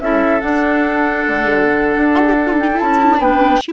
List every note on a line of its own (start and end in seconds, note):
0.00 0.41 C#4
0.00 0.41 E4
0.00 3.21 A4
0.00 0.40 E5
0.40 2.77 D4
0.40 1.24 D4
0.40 2.57 F#5
1.27 1.96 D3
1.96 2.78 D4
2.59 2.79 G5
2.77 3.18 C#4
2.77 3.18 E4
2.77 3.20 A5
3.18 3.60 B3
3.18 3.61 D4
3.18 3.61 B4
3.18 3.61 G5